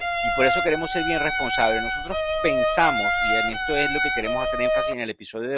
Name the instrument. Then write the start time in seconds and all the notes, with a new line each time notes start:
violin
0.00 F5
0.68 F#5
2.11 D#5
2.80 F5
3.53 F#5
4.24 D#5